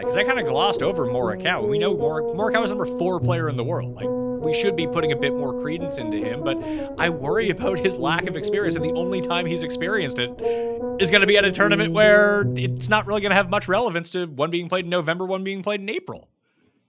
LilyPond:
\new Staff \with { instrumentName = "tuba" } { \time 4/4 \tempo 4 = 150 b4 ais4 b4 fis4 | gis4 ais4 b2 | b,2 b4 ais4 | b8 ais8 b4. cis'8 dis'8 b8 |
e'8 dis'8 cis'8 b8 a8 fis8 b4 | e8 fis8 gis8 e8 b2~ | b2 ais4 b8 ais8 | gis8 fis8 e4 fis4 b,4 | }